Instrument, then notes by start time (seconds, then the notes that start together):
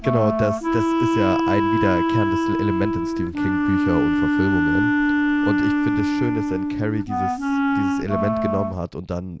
clarinet
0.00 A3
0.61 E4
3.33 D4
7.05 B3
7.37 C#4
8.05 A3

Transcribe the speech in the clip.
Genau, das, das ist ja ein wiederkehrendes Element in Stephen King Bücher und Verfilmungen. Und ich finde es schön, dass dann Carrie dieses, dieses Element genommen hat und dann